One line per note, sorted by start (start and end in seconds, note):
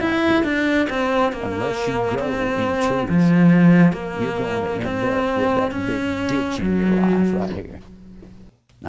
0.00 0.43 E4
0.43 0.87 D4
0.89 1.32 C4
1.32 2.19 A#3
2.19 3.07 C4
3.08 3.92 F3
3.92 4.80 A#3
4.84 5.71 C4
5.71 6.59 C#4
6.61 7.49 F#3